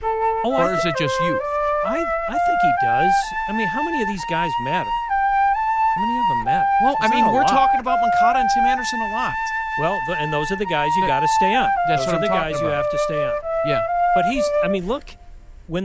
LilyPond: \new Staff \with { instrumentName = "flute" } { \time 4/4 \tempo 4 = 130 a'4 e''4 c''4 d''4 | e''4 f''4 g''4 a''4~ | a''4 ais''2 g''4 | a''4 ais''4 g''4 a''4 |
g''4 f''4 g''4 a''4~ | a''2. ais''4 | a''4 g''8 f''8 e''4 d''4~ | d''4 e''4 f''4 d''4 | }